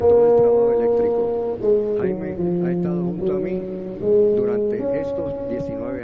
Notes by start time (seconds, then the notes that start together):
0.00 A#3
1.61 G#3
2.00 F#3
2.37 F3
3.19 F#3
4.01 G#3
4.79 C#4